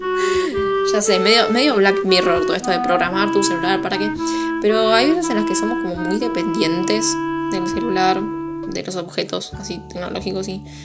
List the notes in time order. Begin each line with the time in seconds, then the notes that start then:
0.00 F#4
0.50 G4
1.02 A4
1.82 G4
2.05 F#4
2.59 B3
3.09 E4
3.91 D#4
4.15 E4
4.65 F#4
5.20 E4
5.93 D#4
6.18 E4